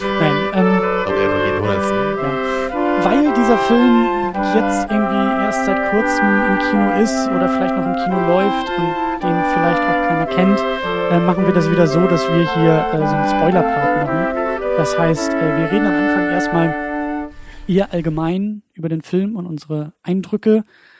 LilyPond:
<<
  \new Staff \with { instrumentName = "flute" } { \time 4/4 \tempo 4 = 111 d''1 | e''4 f''4 g''4 a''4 | g''8 f''8 e''4. d''8 g''4~ | g''8 f''8 e''4. f''8 g''4 |
a''4 g''4 f''4 e''4 | d''2 e''4 fis''4 | g''4 f''4 e''4 d''4 | e''4 fis''2. | }
  \new Staff \with { instrumentName = "oboe" } { \time 4/4 b'4 a'8 b'8 c''4 b'4 | c''4 b'4 c''2 | b'4 g'2.~ | g'2. c''4~ |
c''4 d''2 c''4~ | c''4 b'4 c''2 | b'4 a'4 g'8 a'8 b'4 | a'1 | }
  \new Staff \with { instrumentName = "clarinet" } { \time 4/4 g'4 a'4 g'8 fis'8 g'4~ | g'4 f'4 g'4 f'4 | d'4 c'2 d'4~ | d'4 c'2 g'8 e'8 |
f'8 e'8 d'2 g'4 | a'4 g'2 a'4 | d'4 c'8 d'8 e'8 f'16 fis'16 g'4 | e'4 d'2. | }
  \new Staff \with { instrumentName = "bassoon" } { \time 4/4 g4 fis4 d4 g4 | c'4 d'4 e'4 f'4 | g4 c'2 b4~ | b4 c'2 e'8 c'8 |
f'4 b2 c'4 | f4 g4 c'4 a4 | g4 a8 b8 c'4 b4 | cis'4 d'2. | }
>>